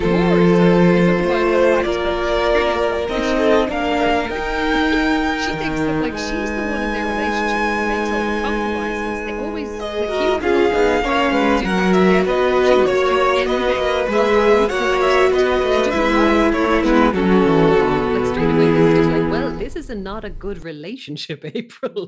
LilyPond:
<<
  \new Staff \with { instrumentName = "violin" } { \time 4/4 \tempo 4 = 98 c''2. d''4~ | d''4 dis''4 f''4 g''4~ | g''2 gis''2~ | gis''1 |
dis''4 f''2 fis''8 e''8 | dis''4 cis''4 dis''4 e''4 | fis''8 e''8 dis''4 e''4 cis''8 b'8 | a'2 gis'2 | }
  \new Staff \with { instrumentName = "violin" } { \time 4/4 a'2 c''4 ais'4~ | ais'4. a'8 ais'2~ | ais'2 b'2~ | b'1~ |
b'8 ais'8 gis'4 cis''8 b'8 ais'4 | b'4 cis''4 b'2 | cis''4 b'2 e'4 | fis'2 e'2 | }
  \new Staff \with { instrumentName = "viola" } { \time 4/4 f'1~ | f'4 dis'4 d'4 dis'4~ | dis'1~ | dis'1 |
gis'8 fis'8 f'8 dis'8 cis'4 fis'4~ | fis'2. gis'4 | fis'2 e'4. b8 | cis'4 b2. | }
  \new Staff \with { instrumentName = "cello" } { \time 4/4 f2 a4 ais4~ | ais4 c'4 ais4 dis'4~ | dis'4 dis4 gis2~ | gis1~ |
gis4 cis'8 b8 ais8 gis8 fis4 | b4 ais4 b8 ais8 gis4 | ais4 b8 a8 gis4 a8 gis8 | fis8 e8 d8 b,8 e2 | }
>>